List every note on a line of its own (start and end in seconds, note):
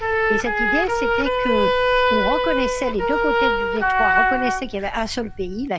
0.00 0.42 A4
0.44 0.86 G#4
0.88 1.24 A#4
1.24 2.93 B4
2.98 3.80 A#4
3.80 4.64 F#4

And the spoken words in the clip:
Et cette idée, c'était que on reconnaissait les deux côtés du détroit, reconnaissait qu'il y avait un seul pays, la